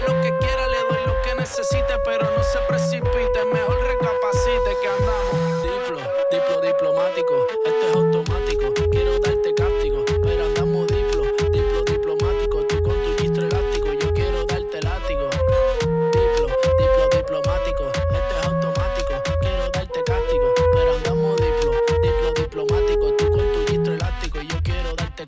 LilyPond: \new Staff \with { instrumentName = "horn" } { \time 4/4 \tempo 4 = 80 c''2 cis''2 | b'1 | cis''4. b'8 a'4 gis'4~ | gis'1~ |
gis'1 | cis''8 c''8 ais'4 c''4 cis''4~ | cis''2~ cis''8 b'16 ais'16 b'4 | ais'2 gis'2 | }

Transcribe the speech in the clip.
lo que quiera, le doy lo que necesite, pero no se precipite. Mejor recapacite que andamos. Diplo, diplo diplomático, esto es automático. Quiero darte cáptico, pero andamos diplo, diplo diplomático. Tú con tu gistro elástico, yo quiero darte látigo diplo, diplo diplomático, esto es automático, quiero darte castigo, pero andamos diplo, diplo diplomático, tú con tu gistro elástico y yo quiero darte